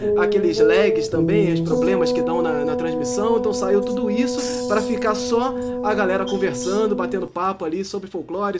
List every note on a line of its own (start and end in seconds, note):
0.00 0.55 G#3
0.55 1.11 A3
1.12 1.68 E3
1.69 7.28 B3